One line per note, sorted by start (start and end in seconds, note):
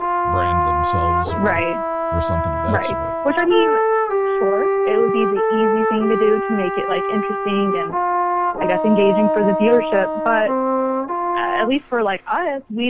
0.00 1.26 F4
1.27 3.49 E4
3.49 4.09 A4
4.09 5.35 G4
5.35 5.99 A4
6.00 7.89 G4
7.91 8.55 F4
8.57 10.45 D#4
10.45 11.08 C4
11.08 11.71 F4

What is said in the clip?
brand themselves or, Right. or something of that right. sort Which I mean, sure, it would be the easy thing to do to make it like interesting and I guess engaging for the viewership. But at least for like us, we